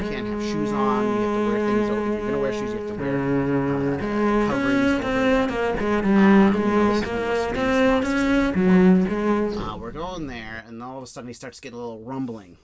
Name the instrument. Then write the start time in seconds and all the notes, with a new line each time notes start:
cello
0.00 G#3
2.98 C#3
4.00 G#3
4.51 C#4
5.02 C4
5.49 A#3
5.79 G#3
6.03 G3
6.52 G#3
7.04 A#3
7.55 C4
8.02 C#4
8.54 F#3
9.08 G#3